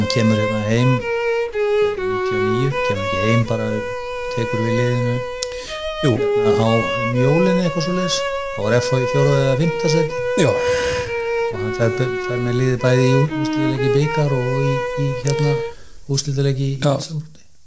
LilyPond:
\new Staff \with { instrumentName = "violin" } { \time 4/4 \tempo 4 = 122 c''4. b'8 ais'4 gis'4 | fis'4. b'8 cis''4 b'4~ | b'2.~ b'8 dis''8~ | dis''8 gis'4 cis''4 b'4 cis''8~ |
cis''4. b'2 ais'8~ | ais'8 b'2 ais'4 fis'8~ | fis'2 b'4 dis'4 | gis'8 ais'8 b'2 ais'4 | }